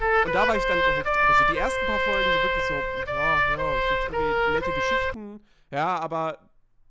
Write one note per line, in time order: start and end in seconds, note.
0.00 0.26 A4
0.27 0.52 B4
0.52 1.03 C5
1.04 1.55 D5
1.55 3.06 C5
3.06 3.57 D5
3.57 4.08 C5
4.12 4.61 A#4
4.61 5.12 C5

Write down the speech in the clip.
Und da war ich dann gehuckt. Aber so die ersten paar Folgen sind wirklich so, ja, ja, ist jetzt irgendwie nette Geschichten, ja, aber